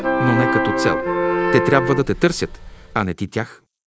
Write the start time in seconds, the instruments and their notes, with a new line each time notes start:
0.00 bassoon C3, clarinet E4, oboe G4, flute C5
1.00 bassoon F3, clarinet F4, oboe A4